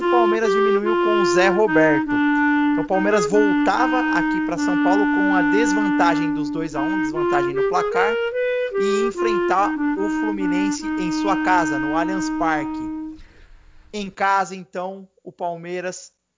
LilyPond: \new Staff \with { instrumentName = "clarinet" } { \time 4/4 \tempo 4 = 146 f'4 g'4 f'2 | dis'4 d'2 dis'8 gis'8 | d'4 dis'2 d'4~ | d'1~ |
d'16 dis'4 f'4 g'8 gis'8 ais'8.~ | ais'16 b'4 g'4 f'4 dis'8 d'16~ | d'16 dis'4 d'4 dis'4.~ dis'16~ | dis'1 | }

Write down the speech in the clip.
O Palmeiras diminuiu com o Zé Roberto. Então o Palmeiras voltava aqui para São Paulo com a desvantagem dos 2 a 1 desvantagem no placar, e enfrentar o Fluminense em sua casa, no Allianz Parque. Em casa, então, o Palmeiras